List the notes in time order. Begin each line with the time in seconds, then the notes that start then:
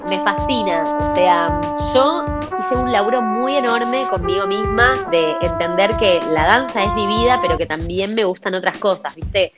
0.00 D4
2.50 F#4
4.23 G4
5.06 E4
6.77 F4